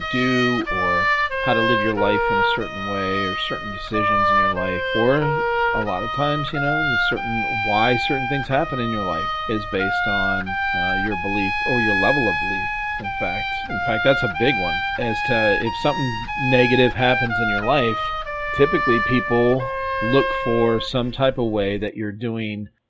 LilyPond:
\new Staff \with { instrumentName = "oboe" } { \time 4/4 \tempo 4 = 92 dis''4 d''4 c''4 ais'4 | dis''2 d''4 c''4 | ais'4 dis''4 f''4 g''4~ | g''4 dis''2 f''4 |
g''4 gis''2. | g''4 f''4 g''4 gis''4 | ais''4 gis''4 g''8 f''8 dis''4 | d''2 c''2 | }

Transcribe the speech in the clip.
do or how to live your life in a certain way or certain decisions in your life or a lot of times you know the certain why certain things happen in your life is based on uh, your belief or your level of belief in fact in fact that's a big one as to if something negative happens in your life typically people look for some type of way that you're doing